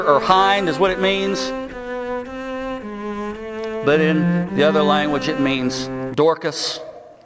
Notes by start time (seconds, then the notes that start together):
0.00 A3
0.32 B3
0.56 C4
0.88 B3
1.13 C4
1.72 B3
2.26 C4
2.81 G#3
3.35 A3
3.93 F3
4.47 G3
5.02 C4
5.58 C3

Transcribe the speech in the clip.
or hind, is what it means. But in the other language, it means Dorcas.